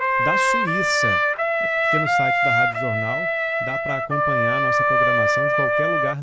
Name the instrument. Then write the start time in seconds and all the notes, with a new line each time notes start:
trumpet
0.00 C5
0.66 D5
1.37 E5
2.05 F5
2.74 E5
4.09 D5